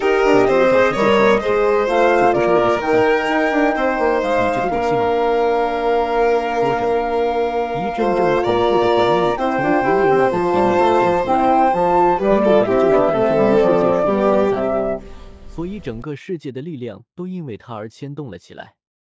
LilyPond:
<<
  \new Staff \with { instrumentName = "flute" } { \time 4/4 \tempo 4 = 128 dis''1 | f''4 d''4 g''2~ | g''4 f''2.~ | f''1~ |
f''2 ais''2 | g''2 a''2 | g''4 a''4 d''4 e''4~ | e''4 d''2 e''4 | }
  \new Staff \with { instrumentName = "violin" } { \time 4/4 ais'4 c''4 cis''4 c''4~ | c''4 ais'2. | c''2 ais'2~ | ais'1~ |
ais'4 c''4 d''2 | c''1~ | c''2 b'8 a'8 g'4 | a'2 g'2 | }
  \new Staff \with { instrumentName = "horn" } { \time 4/4 g'4. gis'8 ais'4 gis'4 | f'2 dis'2~ | dis'2 d'2~ | d'1~ |
d'4 f'2. | e'8 f'8 g'4 f'2 | e'4 f'4 g'8 f'8 e'8 d'8 | c'2 b4 g4 | }
  \new Staff \with { instrumentName = "bassoon" } { \time 4/4 dis'8 d'8 c'4 g4 gis4 | a4 ais4 dis4 dis'8 d'8 | c'8 ais8 gis4 ais2~ | ais1~ |
ais4 a4 ais2 | c'8 d'8 e'8 c'8 f8 g8 a8 f8 | c'4 f4 g4 c'8 b8 | a8 g8 f4 g4 c4 | }
>>